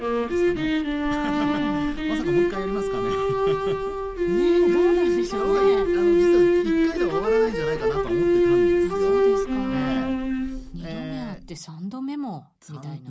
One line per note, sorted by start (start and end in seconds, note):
0.00 0.28 A#3
0.30 0.56 F4
0.56 0.84 D#4
0.84 1.95 D4
1.96 2.24 D#4
2.24 2.52 F4
2.53 4.16 G4
4.16 5.27 F4
5.30 5.85 G4
5.85 6.65 F4
6.65 6.92 E4
6.95 7.09 F4
7.11 7.23 G4
7.23 7.51 A4
7.52 7.79 A#4
7.80 7.93 A4
7.93 8.07 G4
8.08 8.89 F4
8.89 9.45 G4
9.45 10.56 C4